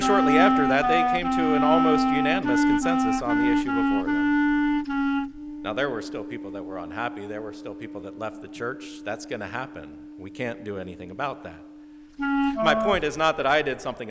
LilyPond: \new Staff \with { instrumentName = "clarinet" } { \time 4/4 \tempo 4 = 148 c'2 b4 c'4~ | c'2 d'4 c'4 | d'4 cis'4 d'2 | cis'4 d'2.~ |
d'1~ | d'1~ | d'1~ | d'2 cis'4 a4 | }